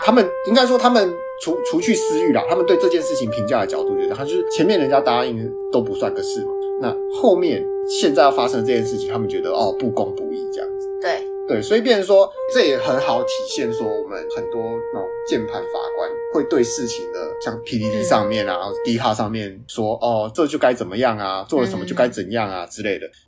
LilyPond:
\new Staff \with { instrumentName = "horn" } { \time 4/4 \tempo 4 = 101 c''2~ c''8 b'8 a'4 | b'4 c''8 d''8 g'4 a'4~ | a'4 g'2.~ | g'1~ |
g'1~ | g'8. c''2 a'4 ais'16~ | ais'1~ | ais'2 c''4. ais'8 | }